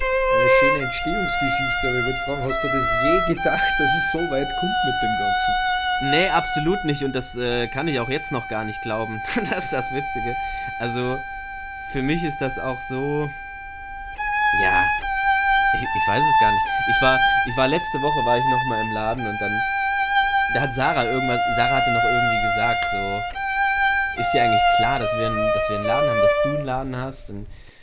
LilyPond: \new Staff \with { instrumentName = "violin" } { \time 4/4 \tempo 4 = 72 c''4 f''2 e''4 | g''4 fis''2.~ | fis''4 g''2.~ | g''1~ |
g''4 gis''4 g''4 a''4 | g''4 a''2 g''4~ | g''4 f''2. | g''4 f''4 dis''4 d''4 | }